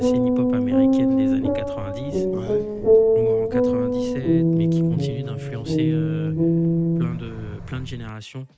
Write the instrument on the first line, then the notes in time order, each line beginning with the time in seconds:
tuba
0.00 B3
0.70 C4
1.44 C#4
2.12 F#3
2.46 G#3
2.84 A3
3.52 B3
4.24 E3
4.95 C#3
5.66 D#3
6.36 E3